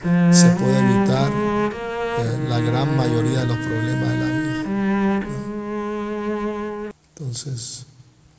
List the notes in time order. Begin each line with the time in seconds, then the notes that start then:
0.03 F3
0.56 G3
1.18 G#3
1.71 A#3
2.25 D#3
3.40 D#4
4.65 G3
5.23 G#3